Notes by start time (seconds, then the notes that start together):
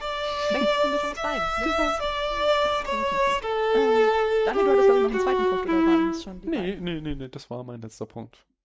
0.00 D5
1.16 E5
1.99 D5
2.85 C#5
3.42 A4
4.53 G4
5.13 F#4
5.66 E4